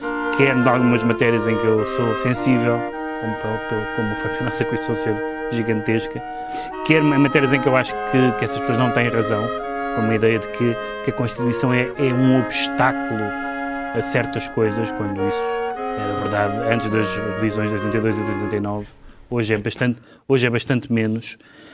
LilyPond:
<<
  \new Staff \with { instrumentName = "flute" } { \time 4/4 \tempo 4 = 103 ais'4 c''4 d''4 dis''4 | f''4 g''2.~ | g''2~ g''8 fis''4 ais''8~ | ais''8 gis''4 fis''4 f''4 dis''8~ |
dis''8 f''4 dis''2 cis''8~ | cis''8 dis''4 f''2~ f''8~ | f''4 gis''8 fis''16 gis''16 fis''2 | f''4 dis''2 cis''4 | }
  \new Staff \with { instrumentName = "oboe" } { \time 4/4 f'2 ais'4 c''4 | ais'1~ | ais'2.~ ais'8 dis''8~ | dis''4. c''4 cis''4 dis''8~ |
dis''8 cis''4 c''2 ais'8~ | ais'8 gis'2.~ gis'8~ | gis'2 cis''4 dis''4~ | dis''8 cis''4. c''4 gis'4 | }
  \new Staff \with { instrumentName = "clarinet" } { \time 4/4 d'4 f'2 g'4 | f'4 dis'2.~ | dis'2.~ dis'8 fis'8~ | fis'8 dis'4 gis'2~ gis'8~ |
gis'2.~ gis'8 f'8 | fis'8 f'8 dis'8 cis'2~ cis'8~ | cis'4 dis'4 ais'4 gis'4~ | gis'4 ais'4 gis'8 fis'8 f'4 | }
  \new Staff \with { instrumentName = "bassoon" } { \time 4/4 ais4 a4 ais4 c'4 | d'4 dis'2 dis4~ | dis2.~ dis8 dis'8~ | dis'8 c'4 gis4 cis'4 c'8~ |
c'8 cis'4 gis2 ais8~ | ais8 c'4 cis'4. cis4~ | cis4 c'4 ais4 c'4 | cis'4 fis4 gis4 cis4 | }
>>